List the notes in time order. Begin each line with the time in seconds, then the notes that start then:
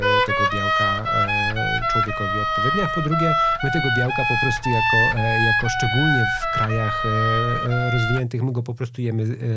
0.01 B4
0.28 C#5
0.49 D#5
1.04 E5
1.27 G#5
1.55 F#5
1.81 E5
2.07 D#5
3.10 E5
3.58 F#5
4.08 G#5
4.63 A5
5.16 G#5
5.63 F#5
6.41 E5
6.68 D#5
7.69 F5